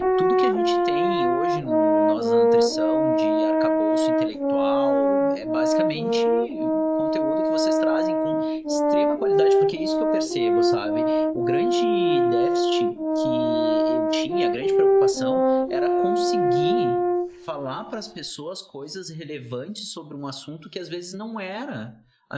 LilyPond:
\new Staff \with { instrumentName = "horn" } { \time 4/4 \tempo 4 = 111 fis'4 f'2 dis'4 | ais4 dis'2. | cis'2 dis'4 ais4 | dis'1 |
d'4 g'4 dis'4 f'4 | dis'4 f'2. | dis'2~ dis'8 f'8 g'4 | c'4 f'2. | }